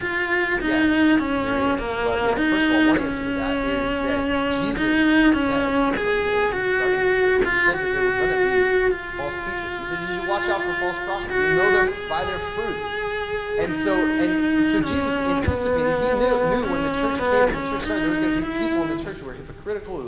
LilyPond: \new Staff \with { instrumentName = "cello" } { \time 4/4 \tempo 4 = 101 f'4 dis'4 cis'4 ais4 | dis'4 cis'2. | dis'4 cis'4 gis'4 fis'4~ | fis'8 f'8 fis'2 f'4~ |
f'2. fis'4 | gis'2. dis'4~ | dis'4 cis'4 b2 | cis'4 b8 cis'8 dis'4 e'4 | }